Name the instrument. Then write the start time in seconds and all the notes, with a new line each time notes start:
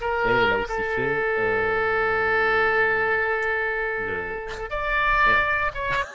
oboe
0.00 A#4
0.68 A4
4.70 D5
5.74 C#5